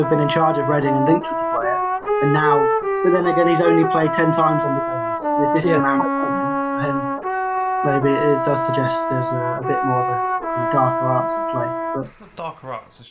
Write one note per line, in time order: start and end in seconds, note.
0.00 0.80 E4
0.83 1.20 D4
1.20 1.60 E4
1.61 2.01 F#4
2.05 2.41 G#4
2.41 2.81 A4
2.82 3.22 G4
3.23 3.63 F#4
3.63 3.82 G#4
3.82 4.02 F#4
4.03 5.21 E4
5.21 5.61 D4
5.62 7.22 C#4
7.23 8.02 F#4
8.02 9.62 E4
9.63 10.42 F#4
10.42 12.02 E4